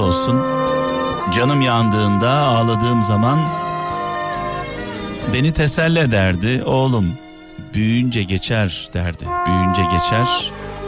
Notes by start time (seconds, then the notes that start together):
0.00 C4
1.20 F4
4.65 D#4
9.25 F4